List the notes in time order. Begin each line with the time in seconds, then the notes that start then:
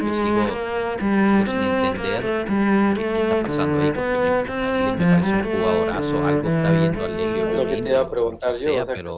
0.00 G#3
0.48 A#3
1.00 G3
1.46 C4
1.96 A#3
2.21 A3
2.48 G3
2.96 A3
3.46 D3
3.95 B3
4.47 C4
4.98 F3
5.22 G3
5.43 A3
5.96 D3
6.43 E3
6.95 A3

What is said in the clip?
yo sigo, sigo sin entender qué, qué está pasando ahí, porque a mí a Ealing me parece un jugadorazo, algo está viendo Alegre, obviamente. Es lo que te iba a preguntar yo, sea, o sea, pero...